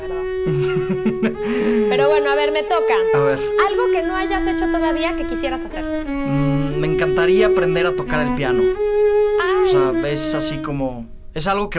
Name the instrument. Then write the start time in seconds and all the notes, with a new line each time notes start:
viola
0.00 F#4
1.34 G#4
2.68 A4
3.35 G#4
3.70 F#4
4.01 E4
5.71 D#4
6.05 C#4
6.71 F#4
8.06 B3
8.42 F#4
8.74 G#4
9.42 F#4
9.92 E4
10.06 D#4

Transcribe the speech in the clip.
verdad. Pero bueno, a ver, me toca. A ver, Algo que no hayas hecho todavía que quisieras hacer. mm, me encantaría aprender a tocar el piano. Ay, O sea, es así como... Es algo que